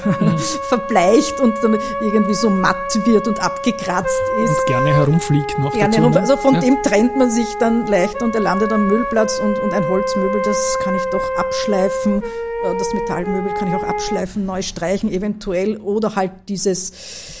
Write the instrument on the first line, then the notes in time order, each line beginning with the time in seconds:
flute
0.00 C#5
4.04 C5
5.08 G#4
8.13 C#5
9.15 C5
12.20 A#4
13.22 G#4